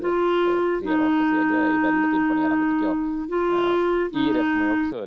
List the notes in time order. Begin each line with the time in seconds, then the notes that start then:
0.00 F4
0.82 D#4
3.28 F4
4.11 D#4